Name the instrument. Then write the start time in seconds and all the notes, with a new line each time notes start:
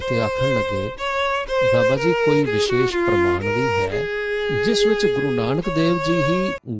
violin
0.00 C5
0.97 C#5
1.48 C5
1.96 A#4
2.45 G#4
2.68 F#4
2.91 F4
3.41 A#4
3.90 G#4
5.62 C#5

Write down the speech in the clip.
ਤੇ ਆਖਣ ਲੱਗੇ, ਬਾਬਾ ਜੀ, ਕੋਈ ਵਿਸ਼ੇਸ਼ ਪ੍ਰਮਾਣ ਵੀ ਹੈ, ਜਿਸ ਵਿੱਚ ਗੁਰੂ ਨਾਨਕ ਦੇਵ ਜੀ ਹੀ